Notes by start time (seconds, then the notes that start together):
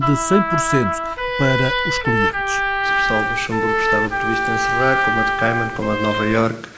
0.00 E4
1.17 B4
2.04 A4
2.32 G4
3.50 A4
4.10 G4
5.80 C5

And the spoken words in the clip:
de 100% para os clientes. Sucursal do Luxemburgo estava prevista encerrar, como a de Cayman, como a de Nova York,